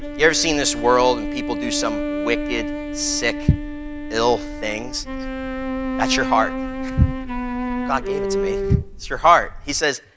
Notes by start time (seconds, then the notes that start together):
0.00 D4
5.04 C4
7.27 B3
8.04 G3